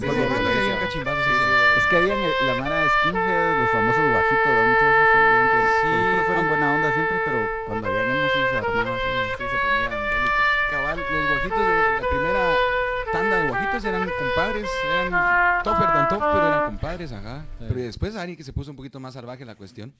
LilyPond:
\new Staff \with { instrumentName = "oboe" } { \time 4/4 \tempo 4 = 115 b'2 d''2 | c''4 d''4 a'2~ | a'1~ | a'2. c''4~ |
c''8 ais'8 c''4 cis''4 d''4~ | d''4 cis''4 a'4 b'4~ | b'4 a'4 g'8 a'8 b'4 | c''4 f'4 e'4 d'4 | }